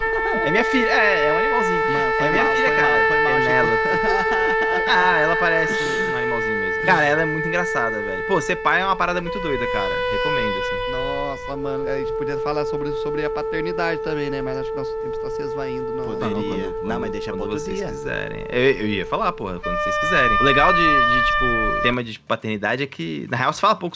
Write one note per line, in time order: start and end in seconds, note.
0.00 9.22 A4
9.24 11.52 B4
11.52 19.60 A4
19.62 21.93 D5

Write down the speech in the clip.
É minha filha. É, é um animalzinho. Mano, foi é minha mal, filha, foi cara. mal, foi mal, Penélope. ah, ela parece um animalzinho mesmo. Cara, ela é muito engraçada, velho. Pô, ser pai é uma parada muito doida, cara. Recomendo, assim. Nossa, mano, a gente podia falar sobre, sobre a paternidade também, né? Mas acho que nosso tempo está se esvaindo. Não. Poderia. Não, mas deixa quando pra outro vocês dia. quiserem. Eu, eu ia falar, porra, quando vocês quiserem. O legal de, de, tipo, tema de paternidade é que, na real, se fala pouco